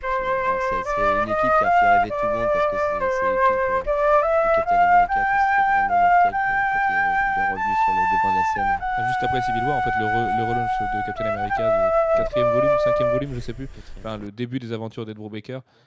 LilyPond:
\new Staff \with { instrumentName = "flute" } { \time 4/4 \tempo 4 = 145 c''2 d''4 dis''4 | f''4 d''2~ d''16 c''8.~ | c''4~ c''16 d''4 e''4 f''8.~ | f''16 g''2 f''4 g''8.~ |
g''2~ g''16 a''4.~ a''16~ | a''8. g''8 fis''2~ fis''8.~ | fis''2. e''8 fis''16 g''16 | e''4.~ e''16 d''2~ d''16 | }